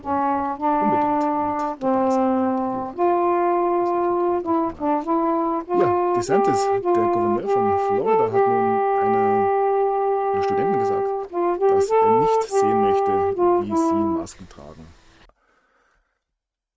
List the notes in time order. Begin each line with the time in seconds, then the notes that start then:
0.00 C#4
0.57 D4
1.78 C4
2.94 F4
4.42 E4
4.78 D4
5.03 E4
5.65 F4
6.25 G4
6.80 F4
7.42 G4
8.02 A4
8.29 G4
11.29 F4
11.58 G4
11.86 A4
12.48 G4
13.34 F4
13.66 E4